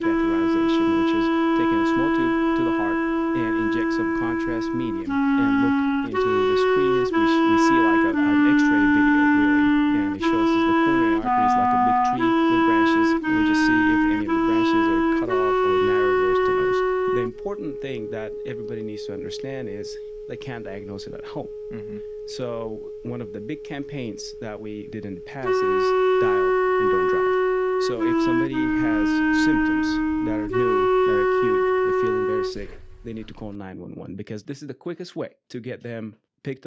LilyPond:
\new Staff \with { instrumentName = "clarinet" } { \time 4/4 \tempo 4 = 59 e'1~ | e'4 cis'4 fis'4 e'4 | d'2 e'4 b4 | e'4 dis'4 e'4 fis'4~ |
fis'4 gis'2.~ | gis'1~ | gis'4 fis'2~ fis'8 e'8 | dis'2 fis'2 | }